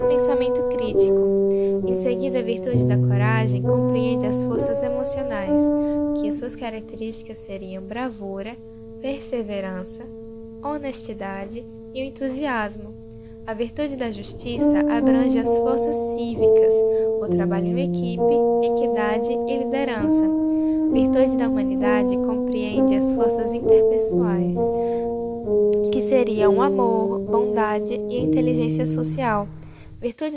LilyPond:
\new Staff \with { instrumentName = "tuba" } { \time 4/4 \tempo 4 = 66 b4 g4 fis4 b,4 | b4 cis'4 d'4 a4~ | a1~ | a1 |
d'8 c'8 ais4 a4 f4 | ais2 dis'4 c'4 | b4 c'8 ais8 a8 f8 ais4 | gis4 g4 gis4 dis4 | }